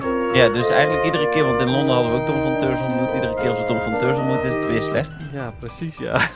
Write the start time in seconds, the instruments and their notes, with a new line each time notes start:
0.00 tuba C4, horn F4, trombone A#4, trumpet C#5
0.31 tuba A#3
0.57 tuba A3, trombone F4, horn C5, trumpet D#5
1.13 tuba A#3, horn A#4, trumpet D5
1.66 tuba D#3, trombone D#4, trumpet G5
2.26 tuba D#4
2.52 tuba D4
2.78 tuba C4, horn C5
3.08 tuba A#3
3.36 tuba G#3, trumpet F5
3.90 tuba A#3, trombone D4, horn A#4
4.17 trumpet D#5
4.46 tuba D#3, trombone G4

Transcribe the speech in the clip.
Ja, dus eigenlijk iedere keer, want in Londen hadden we ook Don van Teurs ontmoet. Iedere keer als we Don van Teurs ontmoeten is het weer slecht. ja, precies, ja.